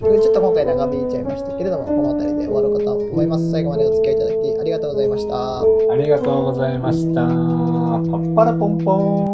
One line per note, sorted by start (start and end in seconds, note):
0.01 0.63 A3
0.64 1.24 B3
1.24 1.86 C#4
1.86 2.47 D4
2.47 3.09 G#3
3.12 3.73 E3
3.73 4.92 A3
4.92 5.54 G#3
5.60 6.20 A3
6.20 6.82 B3
6.82 9.27 E3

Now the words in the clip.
というちょっと今回長引いちゃいましたけれども、この辺りで終わろうかと思います。最後までお付き合いいただきありがとうございました。ありがとうございました。パッパラポンポ